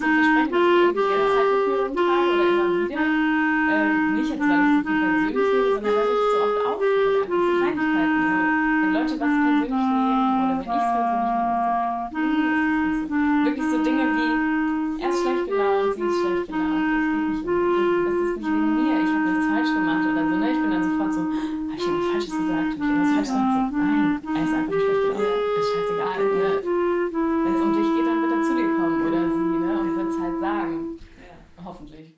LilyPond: \new Staff \with { instrumentName = "clarinet" } { \time 4/4 \tempo 4 = 62 dis'8 f'8 g'4 f'4 dis'4~ | dis'8 d'8 dis'8 g'8 gis'4 g'8 f'8 | dis'4. d'8 c'4 ais4~ | ais8 dis'4 d'8 dis'4. f'8 |
g'8 f'8 dis'4 f'4 dis'4~ | dis'2~ dis'8 f'8 dis'8 d'8 | c'8 d'8 dis'8 g'8 gis'4 g'8 f'8 | e'1 | }